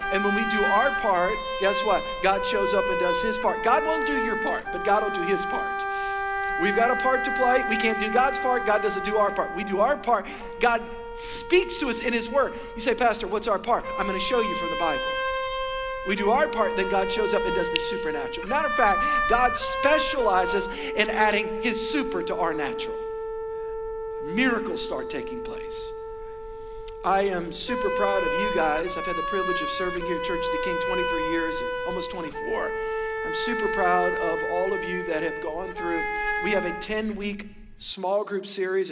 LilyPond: \new Staff \with { instrumentName = "oboe" } { \time 4/4 \tempo 4 = 52 g'4 c''4 b'4 a'4 | g'1~ | g'4 ais'2. | c''2 ais'2 |
d''4 c''8 ais'8 a'2~ | a'1 | b'4 cis''4 b'2 | a'2. gis'4 | }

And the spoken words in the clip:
And when we do our part, guess what? God shows up and does his part. God won't do your part, but God will do his part. We've got a part to play. We can't do God's part. God doesn't do our part. We do our part. God speaks to us in His Word. You say, Pastor, what's our part? I'm going to show you from the Bible. We do our part, then God shows up and does the supernatural. Matter of fact, God specializes in adding His super to our natural. Miracles start taking place. I am super proud of you guys. I've had the privilege of serving here at Church of the King 23 years, almost 24. I'm super proud of all of you that have gone through. We have a 10 week small group series.